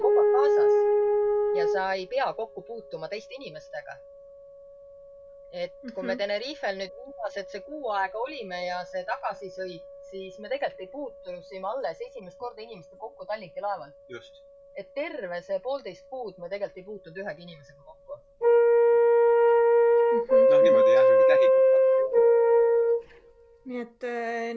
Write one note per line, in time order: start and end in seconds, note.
0.00 1.83 G#4
1.83 18.41 C#5
18.41 20.26 A#4
20.29 22.12 C5
22.12 23.05 A#4